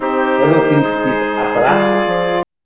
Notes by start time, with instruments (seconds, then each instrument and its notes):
0.00 bassoon C4, saxophone D#4, trumpet G4, clarinet C5
0.40 bassoon A#3
0.82 bassoon G#3, trumpet G#4
1.62 bassoon G3, saxophone F4, clarinet D5
2.06 bassoon F3